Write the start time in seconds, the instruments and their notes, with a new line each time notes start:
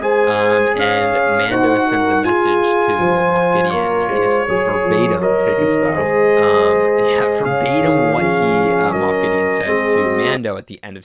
0.00 tuba G#3, trombone G#4, horn C5, trumpet G#5
0.75 tuba C#4, horn C#5, trumpet F5
1.49 tuba D#4, trombone F#4, horn C5, trumpet F#5
1.87 horn A#4
2.23 tuba F4, trombone F4, horn G#4, trumpet G#5
2.99 tuba F3, horn C5
3.69 tuba A#3, horn A#4, trumpet C#5
4.09 tuba G#3, horn C5
4.45 tuba F#3, trombone G#4, horn C#5
4.83 tuba F3
5.20 tuba F#3, trombone A#4, trumpet D#5
5.57 tuba D#3
5.93 tuba G#3, trombone G#4, horn C5
7.41 tuba C#3, horn C#5, trumpet F5
7.79 tuba D#3
8.16 tuba F3, trombone C#4, horn G#4
8.91 tuba F#3, horn A#4, trumpet D#5
9.65 tuba G#3, trombone C4, horn G#4
10.02 horn F#4